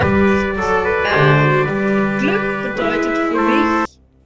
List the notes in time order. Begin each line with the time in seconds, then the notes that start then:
0.00 G3 G4 B4 D5
0.56 F#3 A4
0.84 B4
1.07 G4 C5
1.15 D3
1.39 F#4
1.64 G3 G4 B4
2.78 G#3 E4 E5
3.34 A3 A4 C5